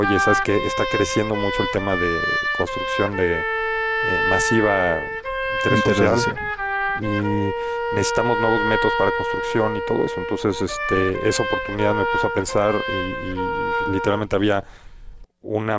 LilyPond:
\new Staff \with { instrumentName = "oboe" } { \time 4/4 \tempo 4 = 135 g'4 c''2 b'4 | d''2 c''4 a'4~ | a'2.~ a'8. c''16~ | c''4.~ c''16 ais'8 gis'8 g'4 c''16~ |
c''16 ais'2.~ ais'8.~ | ais'1 | d''4 c''4. ais'4. | c''2 ais'2 | }